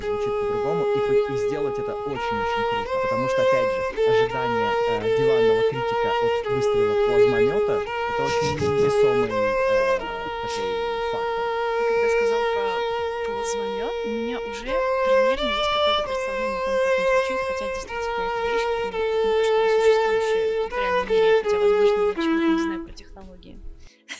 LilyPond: \new Staff \with { instrumentName = "violin" } { \time 4/4 \tempo 4 = 84 gis'2. ais'4 | c''4. a'8 ais'4 a'4 | ais'4 gis'2 ais'4 | gis'4 c''4 ais'2~ |
ais'1~ | ais'8 c''4 d''4 c''4.~ | c''4 ais'4. a'4.~ | a'4 b'8 a'8 gis'4 e'4 | }